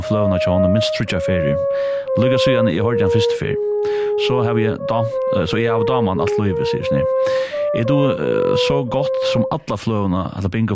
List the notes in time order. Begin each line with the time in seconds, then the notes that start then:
0.00 D#5
1.04 C#5
2.05 C5
2.74 A#4
3.40 G#4
4.77 C#5
5.10 C5
5.45 A#4
6.12 G#4
6.46 A#4
6.80 C5
7.50 D5
7.83 C5
8.17 B4
8.86 C5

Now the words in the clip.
fløvna til honom minst trutja ferie. Lugga så igjen, i har den første ferie. Så har vi da, så jeg har daman alt løyve, sier sni. Jeg do så godt som alla fløvna, alla bingo